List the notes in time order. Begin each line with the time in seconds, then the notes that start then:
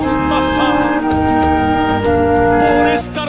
0.00 C4 D#4 C5 G#5
0.54 D4
1.01 D#4 A#4 G5
2.00 A#3 D4 F5
2.50 G#4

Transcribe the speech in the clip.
un pajar, por estar